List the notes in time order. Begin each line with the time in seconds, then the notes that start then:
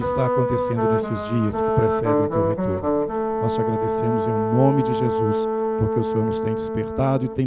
0.00 B3
0.76 A3
1.01 G#3
1.52 A3
2.03 D3
2.29 E3
2.56 F#3
2.81 D3
3.07 A3